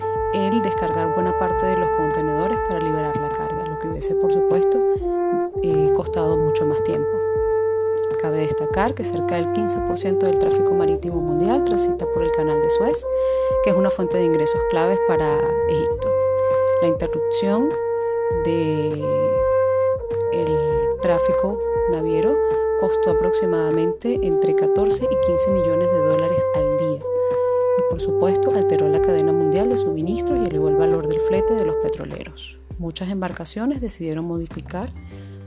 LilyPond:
\new Staff \with { instrumentName = "horn" } { \time 4/4 \tempo 4 = 60 a'1 | g'4 f'8 g'8 a'2~ | a'4 f'4 g'4 f'4 | ais'4 c''4 ais'2 |
c''4 ais'2 c''4 | ais'4 c''8 ais'8 a'2 | g'4 c''2 b'4 | g'2 f'8 g'8 a'4 | }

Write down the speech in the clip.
el descargar buena parte de los contenedores para liberar la carga, lo que hubiese por supuesto eh, costado mucho más tiempo. Cabe destacar que cerca del 15% del tráfico marítimo mundial transita por el canal de Suez, que es una fuente de ingresos claves para Egipto. La interrupción de el tráfico naviero costó aproximadamente entre 14 y 15 millones de dólares al día y por supuesto alteró la cadena mundial de suministros y elevó el valor del flete de los petroleros. Muchas embarcaciones decidieron modificar